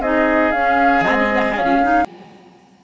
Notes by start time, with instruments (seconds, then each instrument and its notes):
0.00 bassoon C4, clarinet D#4, oboe G#4, flute D#5
0.51 bassoon C#4, clarinet C#4, flute F5
1.02 clarinet G#3, bassoon C4, flute D#5
1.54 bassoon C#4, clarinet C#4, flute F5
1.82 clarinet D#4